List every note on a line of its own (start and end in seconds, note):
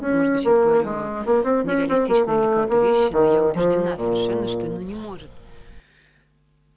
0.00 0.42 C#4
0.44 0.83 A#3
0.83 1.25 G#3
1.25 1.43 A#3
1.43 1.64 C4
1.66 1.87 C#4
1.88 2.08 C4
2.08 2.26 A#3
2.26 2.67 A3
2.68 3.10 A#3
3.12 3.53 D#3
3.55 3.96 F3
3.96 4.79 A#2